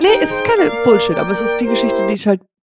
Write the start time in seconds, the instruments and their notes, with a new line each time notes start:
0.00 bassoon D#4, horn G4, saxophone A#4, violin G5
0.27 horn G#4, saxophone C5
0.54 bassoon A#3, saxophone D5, violin F5
0.60 horn A#4
1.10 violin G5
1.62 horn E4, saxophone G4, violin C5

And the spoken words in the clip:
Nee, es ist keine Bullshit, aber es ist die Geschichte, die ich halt